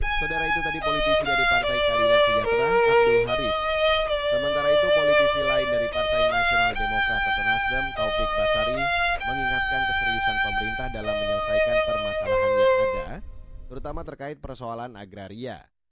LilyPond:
\new Staff \with { instrumentName = "violin" } { \time 4/4 \tempo 4 = 147 gis''2 dis''4 f''4 | d''2 ais'2 | dis''2 d''2~ | d''2~ d''8 dis''4 f''8~ |
f''8 g''2. dis''8~ | dis''4. f''4 g''4.~ | g''2. dis''4~ | dis''2 c''2 | }